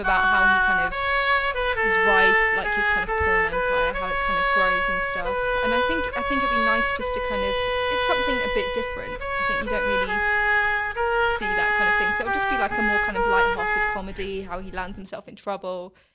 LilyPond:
\new Staff \with { instrumentName = "oboe" } { \time 4/4 \tempo 4 = 137 fis'2 cis''4. b'8 | a'2 gis'4 a'4 | b'4 cis''2. | b'2 cis''2 |
b'1~ | b'4 cis''4 b'4 gis'4~ | gis'4 ais'4 gis'2 | g'4 gis'4 ais'4 gis'4 | }